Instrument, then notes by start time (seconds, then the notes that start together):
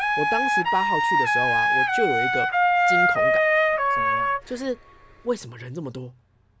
trumpet
0.00 G#5
0.65 A#5
1.25 G#5
1.88 F#5
2.52 F5
3.15 D#5
3.77 C#5